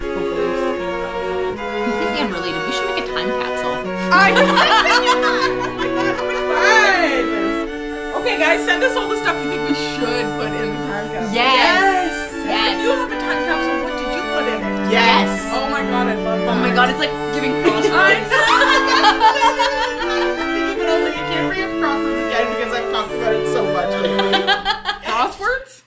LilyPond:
<<
  \new Staff \with { instrumentName = "violin" } { \time 4/4 \tempo 4 = 78 cis''2 f''4 fis''4 | dis''4 cis''4 b'4. cis''8 | d''4 e''4 fis''2~ | fis''2.~ fis''8 g''8 |
a''4 g''4 fis''4 e''4~ | e''4 d''8 e''8 fis''2 | a''8 g''8 a''4 g''4 f''4 | e''2 d''2 | }
  \new Staff \with { instrumentName = "violin" } { \time 4/4 gis'4 ais'4 b'4 cis''4 | b'4 ais'4 fis'2 | b'4 a'2.~ | a'1~ |
a'4 b'8 cis''8 d''4 b'4 | a'1~ | a'2 d''8 e''8 a'8 b'8 | cis''2 a'4 b'4 | }
  \new Staff \with { instrumentName = "viola" } { \time 4/4 f'4. fis'8 gis'4 fis'4~ | fis'4. e'8 dis'4. e'8 | fis'4 e'4 d'2~ | d'1 |
e'4 d'8 e'8 d'2 | cis'4 d'2. | e'4 d'4 f'8 e'8 f'8 d'8 | e'4 a'8 g'8 fis'4 g'4 | }
  \new Staff \with { instrumentName = "cello" } { \time 4/4 cis'8 c'8 ais4 gis4 ais4 | b4 fis4 b4 b,4 | b4 cis'4 d'2 | d2. d'4 |
cis'4 b4. a8 g4 | a8 g8 fis4 d2 | cis'4 d'4 b8 cis'8 d'8 d8 | a2 d4 g4 | }
>>